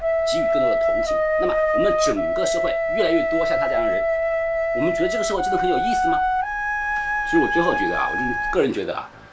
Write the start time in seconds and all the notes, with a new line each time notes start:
0.00 E5
1.06 D#5
2.15 E5
5.36 F#5
6.41 G#5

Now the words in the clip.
给予更多的同情。那么我们整个社会越来越多像他这样的人，我们觉得这个社会真的很有意思吗？其实我最后觉得啊，我就个人觉得啊，